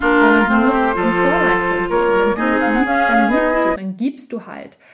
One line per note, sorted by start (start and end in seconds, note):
0.00 0.49 A#3
0.00 0.45 D4
0.00 0.71 F4
0.00 0.49 A#4
0.47 0.95 A3
0.47 0.93 C4
0.47 1.90 C5
0.71 0.95 G4
0.93 1.89 F3
0.93 2.35 F4
0.93 1.89 A4
1.89 2.36 A#3
1.89 2.36 A#4
1.89 2.35 C#5
2.35 2.84 C4
2.35 2.83 D#4
2.35 3.76 G#4
2.35 2.59 D#5
2.60 2.72 F5
2.73 2.84 F#5
2.84 3.28 C#4
2.84 3.32 C#4
2.84 3.30 F5
3.28 3.75 B3
3.28 3.52 D#4
3.28 3.76 D#5
3.52 3.75 E4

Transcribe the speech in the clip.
sondern du musst in Vorleistung gehen. Wenn du liebst, dann liebst du, dann gibst du halt.